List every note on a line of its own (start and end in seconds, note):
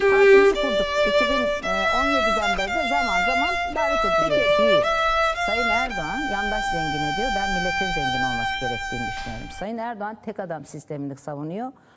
0.00 0.52 G4
0.55 1.62 D5
1.62 2.42 E5
2.42 2.55 F5
2.57 2.67 G5
2.67 3.74 F5
3.76 4.30 E5
4.30 4.83 D5
4.83 5.35 E5
5.35 5.89 F5
5.89 9.64 G5